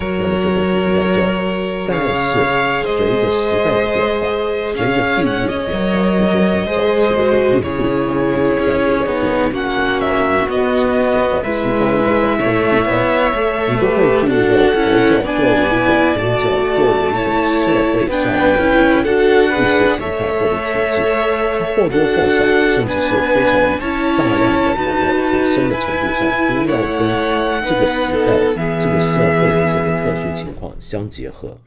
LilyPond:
<<
  \new Staff \with { instrumentName = "violin" } { \time 4/4 \tempo 4 = 63 cis''2 f''4 dis''4~ | dis''4 f''8 fis''16 dis''2~ dis''16 | cis''2 fis''8 e''8 dis''4 | e''2. fis''4 |
gis''4 a''2 g''4 | fis''4 e''2 fis''4 | gis''4 a''2 gis''4 | fis''2 e''2 | }
  \new Staff \with { instrumentName = "violin" } { \time 4/4 ais'2 cis''4 c''4~ | c''4 cis''2 c''4 | gis'2 fis'2 | b'4 cis''4. b'8 a'4 |
d''2 cis''4 b'4 | a'8 b'8 cis''2 a'4 | b'4 cis''4 b'2 | cis''4 b'8 a'8 gis'2 | }
  \new Staff \with { instrumentName = "viola" } { \time 4/4 fis'2 gis'2~ | gis'2 ais'4 gis'8 fis'8 | e'4. dis'8 cis'4 b4 | e'2 a'8 g'8 fis'8 e'8 |
d'8 e'8 fis'4 e'4 d'8 e'8 | fis'8 gis'8 a'2 fis'4 | d'4 e'4 fis'4 e'4~ | e'4 dis'4 b2 | }
  \new Staff \with { instrumentName = "cello" } { \time 4/4 fis2 cis4 gis4~ | gis4 cis'4 fis4 gis4 | cis4 cis'8 b8 ais4 b4 | gis4 a8 b8 a4 d'8 cis'8 |
b4 a2 b8 cis'8 | d'4 a2 d'4 | b4 cis'4 dis'4 e'4 | a4 b4 e2 | }
>>